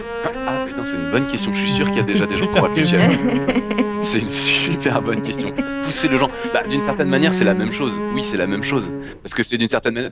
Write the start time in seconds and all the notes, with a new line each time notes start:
0.00 A#3
0.33 C4
0.69 C#4
1.37 G3
2.10 G#3
2.79 F3
3.13 C#3
3.51 G#3
4.17 C#3
5.57 C#4
5.95 C4
6.29 A#3
6.64 G#3
6.97 F#3
7.69 G#3
8.37 C#3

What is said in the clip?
Ah putain, c'est une bonne question. Je suis sûr qu'il y a déjà des gens pour réfléchir. c'est une super bonne question. Pousser le gens. Bah, d'une certaine manière, c'est la même chose. Oui, c'est la même chose. Parce que c'est d'une certaine manière.